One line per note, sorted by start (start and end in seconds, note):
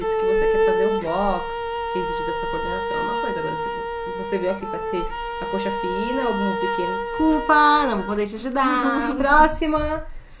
0.00 1.02 A4
1.06 4.60 A#4
4.60 5.10 A4
5.10 8.15 A#4